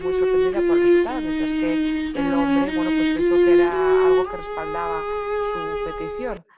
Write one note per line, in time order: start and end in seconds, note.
0.00 0.53 F#4
0.55 1.07 F4
1.08 2.13 D#4
2.15 2.67 C#4
2.67 3.17 D#4
3.17 3.70 F4
3.72 4.24 F#4
4.24 6.35 G#4